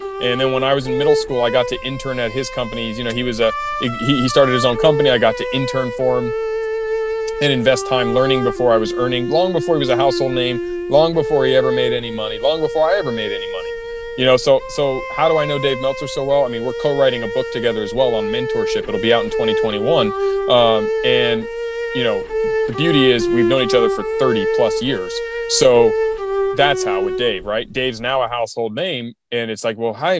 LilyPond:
\new Staff \with { instrumentName = "viola" } { \time 4/4 \tempo 4 = 70 g'4 a'8 b'8 c''2 | d''8 e''8 d''8 a'8 b'4 a'4~ | a'4 g'4 f'2~ | f'4 a'4 ais'2~ |
ais'4 c''2 ais'4~ | ais'4 a'4 ais'8 a'8 g'4 | a'4 ais'4 a'8 g'8 f'8 g'8 | a'4 ais'4 a'8 g'8 fis'4 | }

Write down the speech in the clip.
And then when I was in middle school, I got to intern at his companies. You know, he was a he, he started his own company. I got to intern for him and invest time learning before I was earning, long before he was a household name, long before he ever made any money, long before I ever made any money. you know so so how do i know dave meltzer so well i mean we're co-writing a book together as well on mentorship it'll be out in 2021 um, and you know the beauty is we've known each other for 30 plus years so that's how with dave right dave's now a household name and it's like well hi